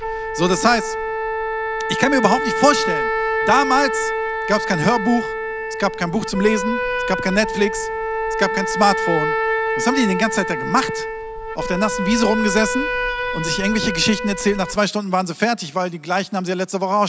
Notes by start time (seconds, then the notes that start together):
0.00 A4
6.33 B4
7.40 A4
11.57 B4